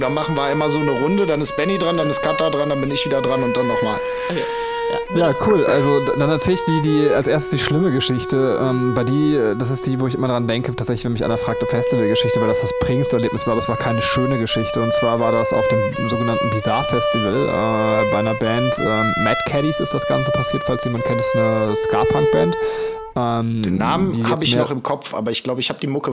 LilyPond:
\new Staff \with { instrumentName = "violin" } { \time 4/4 \tempo 4 = 83 ais'2 cis''2 | b'2 ais'4 b'4~ | b'4 ais'8 gis'8 fis'2~ | fis'2.~ fis'8 b'8~ |
b'2~ b'8 cis''4. | d''4 c''4 cis''4 d''4 | c''4. d''8 e''4 d''4~ | d''4 c''4 a'2 | }